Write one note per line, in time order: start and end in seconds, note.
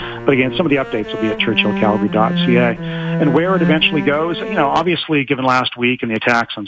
0.00 0.68 A#2
0.73 1.03 A#3
1.03 1.38 A3
1.38 2.07 G3
2.07 2.76 F3
2.76 3.43 E3
3.43 3.77 F3
3.78 4.13 G3
4.14 4.83 A3